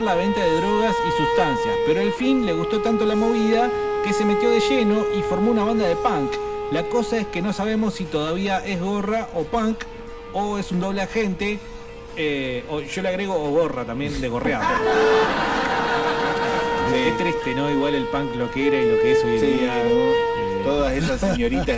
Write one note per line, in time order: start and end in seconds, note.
0.00 2.18 A#4
2.21 7.66 G#4
7.66 14.74 A#4
14.74 15.29 A4
15.32 18.59 A#4
18.59 19.66 A4
19.66 20.75 A#4